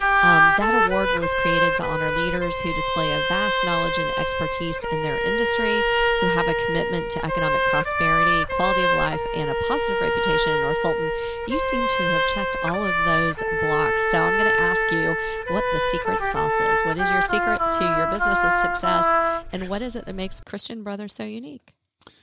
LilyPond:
\new Staff \with { instrumentName = "oboe" } { \time 4/4 \tempo 4 = 99 g'4 a'8 b'8 c''4 b'4 | c''1 | ais'1 | c''4 d''4 c''4 ais'4~ |
ais'2. c''4~ | c''4 d''4 a'2~ | a'4. b'4 a'16 g'16 a'4 | g'8 f'8 e'4 f'4 e'4 | }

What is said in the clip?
Um, that award was created to honor leaders who display a vast knowledge and expertise in their industry, who have a commitment to economic prosperity, quality of life, and a positive reputation in North Fulton, you seem to have checked all of those blocks. So I'm going to ask you what the secret sauce is. What is your secret to your business's success? And what is it that makes Christian Brothers so unique?